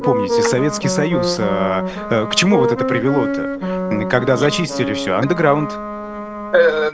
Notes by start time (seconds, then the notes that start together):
0.00 B3
0.27 A#3
0.55 G#3
0.81 F#3
1.10 F3
1.39 F#3
1.94 G#3
2.48 A#3
2.74 C4
3.03 C#4
3.60 F#3
4.14 G#3
4.67 C#3
5.23 G#3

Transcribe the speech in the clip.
помните, Советский Союз. А, а, к чему вот это привело-то? Когда зачистили все? Андеграунд Э,